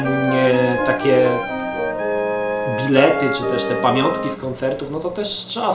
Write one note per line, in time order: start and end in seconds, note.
0.00 0.48 B3
0.00 0.28 G4
0.00 0.48 D5
0.00 0.51 G5
0.28 0.51 F4
0.48 0.72 C4
0.48 0.76 D#4
0.48 1.00 C5
0.48 0.98 G#5
0.77 1.01 D4
0.77 1.00 F4
0.98 1.25 D#4
0.98 1.23 G4
0.98 1.46 A#4
0.98 1.95 G5
1.23 1.49 C#4
1.23 1.47 F4
1.46 1.73 C4
1.46 2.93 D#4
1.46 1.70 D#5
1.74 1.98 A#3
1.74 1.93 C#5
1.93 2.90 G#3
1.93 2.90 C5
1.93 2.93 G#5
2.90 3.39 C#4
2.90 3.89 C#4
2.90 3.41 G#4
2.90 3.41 F5
3.41 3.89 G3
3.41 3.89 A#4
3.41 4.38 D#5
3.89 4.37 G#3
3.89 4.39 C4
3.89 4.38 G#4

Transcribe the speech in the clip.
takie bilety, czy też te pamiątki z koncertów, no to też trzeba